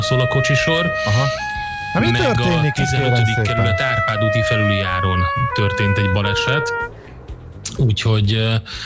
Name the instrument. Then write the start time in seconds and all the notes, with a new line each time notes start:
trumpet
0.00 D#5
1.37 G#5
2.76 F#5
3.46 E5
4.14 D#5
4.84 C#5
5.50 B4
6.22 A#4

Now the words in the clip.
szól a kocsisor. Aha. Hát mi meg történik a 15. kerület Árpád úti felüljáron történt egy baleset, úgyhogy